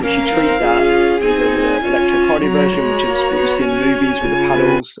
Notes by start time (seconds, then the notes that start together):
0.00 A#3 C#4 A#4 F5
0.32 C4 D#4
0.59 C#4 F4 G#4
1.21 C4 D#4 G#5
1.81 C#4 F4 C#5
2.39 F#3 F#4 A#5
2.74 G#3
3.03 A#3
3.31 B3
3.59 C#4 G#5
4.23 C#3 F4
4.53 B4